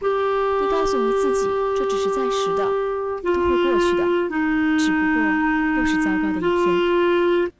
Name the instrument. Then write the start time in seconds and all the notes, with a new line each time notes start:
clarinet
0.01 G4
3.23 F4
4.29 D#4
6.40 F4